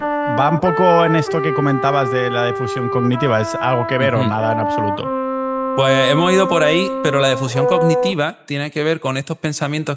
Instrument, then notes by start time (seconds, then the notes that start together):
trombone
0.00 D4
0.64 A4
1.25 G4
3.12 E4
4.38 D4
5.00 C4
7.51 B3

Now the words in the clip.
va un poco en esto que comentabas de la difusión cognitiva, ¿es algo que ver o nada en absoluto? Pues hemos ido por ahí, pero la difusión cognitiva tiene que ver con estos pensamientos